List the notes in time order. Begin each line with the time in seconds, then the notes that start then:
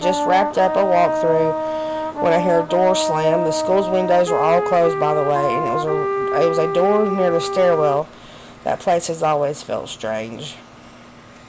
0.00 D4
0.54 D#4
2.14 D4
2.67 D#4
4.25 G#4
4.81 G4
5.34 F4
5.87 G4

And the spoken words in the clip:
just wrapped up a walkthrough when I hear a door slam. The school's windows were all closed, by the way, and it was a it was a door near the stairwell. That place has always felt strange.